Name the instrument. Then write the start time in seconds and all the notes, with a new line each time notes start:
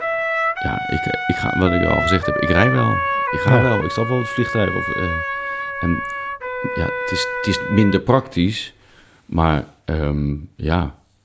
trumpet
0.00 E5
0.56 F#5
1.65 E5
2.21 D5
2.76 C#5
3.27 B4
3.81 C#5
6.40 B4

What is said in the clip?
Ja, ik, ik ga, wat ik al gezegd heb, ik rij wel. Ik ga Ja. wel. Ik stap wel op het vliegtuig. Of, eh, en ja, het is, het is minder praktisch. Maar ehm, ja,